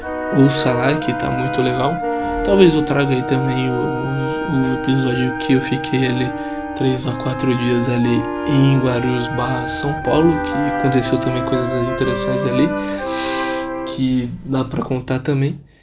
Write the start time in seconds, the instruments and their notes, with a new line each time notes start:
0.00 bassoon B3, clarinet D#4, oboe F#4, flute D#5
0.52 bassoon A#3
0.99 bassoon G#3, oboe B4, flute F5
1.99 bassoon A#3, clarinet D4, oboe A#4
2.52 flute F#5
3.01 bassoon D#3, clarinet D#4
4.02 flute G5
6.01 bassoon D4
7.00 bassoon C4, oboe C5, flute G#5
8.01 bassoon D4, clarinet F4, oboe A#4
8.97 bassoon D#4, clarinet D#4, flute G5
10.01 bassoon B3, clarinet D4, oboe G4
10.50 flute F5
10.99 bassoon C4, clarinet E4, flute E5
11.51 oboe C5
11.76 clarinet F4
12.00 bassoon G3, clarinet G4, flute D5
12.49 clarinet D4, oboe B4
12.96 bassoon C3, clarinet E4, oboe G4, flute C5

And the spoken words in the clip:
Ouça lá que tá muito legal. Talvez eu traga aí também o, o, o episódio que eu fiquei ali 3 a 4 dias ali em Guarulhos barra São Paulo, que aconteceu também coisas interessantes ali, que dá para contar também.